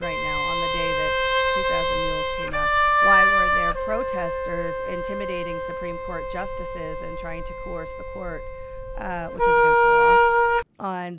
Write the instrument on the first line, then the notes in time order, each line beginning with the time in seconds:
oboe
0.01 C5
2.51 D5
3.74 C5
9.38 A#4